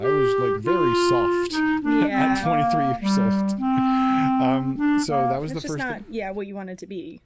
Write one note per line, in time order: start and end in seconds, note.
0.00 0.59 G4
0.64 1.49 F4
1.49 1.79 D#4
1.81 2.09 D4
2.09 2.39 C4
2.41 2.99 A#3
2.99 3.58 G3
3.58 4.75 C4
4.75 5.05 D4
5.07 5.37 A#3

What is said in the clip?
I was like very soft Yeah. at 23 years old. Um so that was It's the first not, yeah, what you wanted to be.